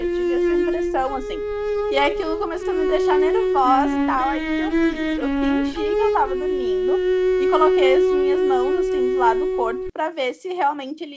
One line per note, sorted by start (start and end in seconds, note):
0.00 1.04 F4
1.05 2.60 G#4
2.60 3.64 F#4
3.64 4.16 C#4
4.19 4.71 D#4
4.71 4.93 E4
4.93 5.19 D#4
5.20 5.72 C#4
5.75 6.25 G#4
6.25 9.90 F#4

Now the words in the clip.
Eu tive essa impressão, assim. E aquilo começou a me deixar nervosa e tal. Aí o que, que eu fiz? Eu fingi que eu estava dormindo e coloquei as minhas mãos assim do lado do corpo para ver se realmente ele